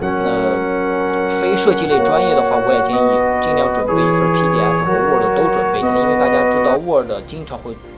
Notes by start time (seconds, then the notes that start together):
0.00 F#3 C#4 A#4 F#5
1.90 F#4 C#5
1.96 A#3
2.92 B3 B4 D#5
3.87 E3 G#4 C#5
4.85 F#3 F#4 A#4
5.80 B3 B4 D#5